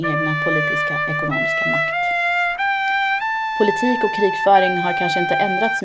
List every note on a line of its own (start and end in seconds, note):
0.02 1.30 D5
1.30 1.92 E5
1.92 2.56 F5
2.58 3.20 G5
3.20 4.49 A5
4.54 5.81 G5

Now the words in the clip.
egna politiska ekonomiska makt. Politik och krigföring har kanske inte ändrats så